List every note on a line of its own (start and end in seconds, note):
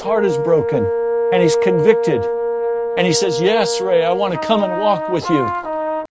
0.00 4.33 A#3
4.33 5.20 D#4
5.24 5.64 F4
5.64 6.06 D#4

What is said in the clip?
heart is broken and he's convicted. And he says, Yes, Ray, I want to come and walk with you.